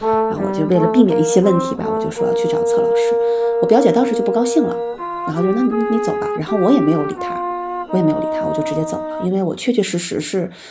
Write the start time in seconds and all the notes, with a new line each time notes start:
0.01 A3
0.36 G3
0.72 A3
1.06 A#3
1.41 C4
1.80 A3
2.14 A#3
4.97 F4
5.35 G4
5.70 G#4
6.47 G4
7.16 F4
7.88 D#4